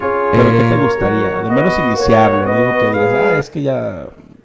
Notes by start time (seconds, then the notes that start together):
0.00 C#4 F4 G#4 C#5
0.50 A#3 A#4
0.98 F#3 F#4
1.48 B3 B4 D#5
1.94 A#3 C#5
2.45 B3 B4 D#5
2.93 G#3 G#4 F5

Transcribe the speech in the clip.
Pero ¿qué Eh, te gustaría? De menos iniciarlo, no digo que digas, ah, es que ya